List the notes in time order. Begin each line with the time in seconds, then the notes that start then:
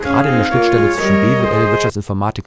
0.00 C#4 G#4 F5
0.26 C4 D#4
0.49 A#3 F4 C#5
0.74 G#3
0.97 G3 A#4 D#5
1.44 G#3 G#4 C5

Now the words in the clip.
gerade in der Schnittstelle zwischen BWL, Wirtschaftsinformatik